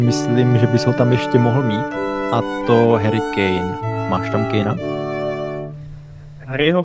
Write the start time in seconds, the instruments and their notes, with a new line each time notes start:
0.00 tuba D3, clarinet D4, saxophone F#4, violin D5
0.94 tuba F#3, saxophone A4
1.90 tuba G3, saxophone B4, violin E5
2.41 violin F#5
2.62 violin G5
2.86 tuba A3, saxophone A4, violin F#5
3.80 tuba A2, clarinet C#4, violin E5
4.27 saxophone G4
4.76 tuba D3, clarinet A3, saxophone F#4, violin D5